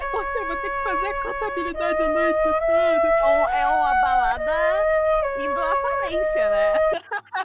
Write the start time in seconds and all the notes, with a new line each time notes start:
0.00 C#5
1.73 D#5
2.59 E5
3.46 F#5
4.36 D#5
5.22 C#5
6.09 D#5